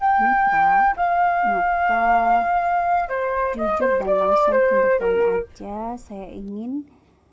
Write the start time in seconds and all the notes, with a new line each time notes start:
0.00 G5
0.96 F5
3.08 C5
3.56 D#5
3.80 C5
4.06 D5
4.52 C5
4.99 A#4